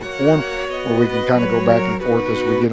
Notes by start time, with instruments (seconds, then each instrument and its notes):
0.00 cello A#3, viola F#4, violin C#5 F#5
0.67 cello B3, violin D#5
1.00 violin B4
1.33 cello F#3, violin C#5
1.69 violin A#4
1.99 cello B2, viola D#4, violin F#4 B4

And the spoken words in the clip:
or form, where we can kind of go back and forth as we get